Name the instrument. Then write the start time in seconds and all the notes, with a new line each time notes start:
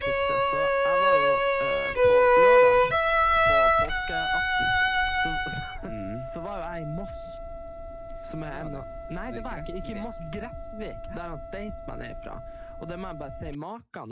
violin
0.01 C#5
1.95 B4
2.90 E5
3.88 F#5
5.77 E5